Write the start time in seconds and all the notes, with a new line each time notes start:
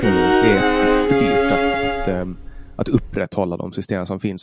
0.00 D#4 F#4 A#4 F#5
0.52 C4 D#4 G#4
1.07 C#4 F5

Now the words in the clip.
Mm. Det är helt enkelt för dyrt att, att, um, att upprätthålla de system som finns.